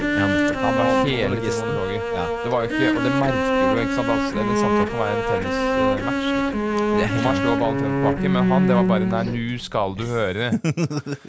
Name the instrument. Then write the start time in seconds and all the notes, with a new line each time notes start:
cello
0.00 D4
0.53 C4
1.09 A#3
2.70 D#4
2.96 C#4
3.26 C4
3.78 C#4
4.33 G#3
4.87 A#3
5.43 C4
6.00 C#4
6.52 G#3
7.08 C#4
7.62 C#3
8.17 F#3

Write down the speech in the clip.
Ja, nettopp. Han var hele tiden monologer. Ja. Det var jo ikke, og det merker du. ikke sant? Altså, En samtale kan være en tennismatch. liksom. Det er Hvor man slår ballen frem og tilbake. Men han, det var bare 'nei, nå skal du høre'.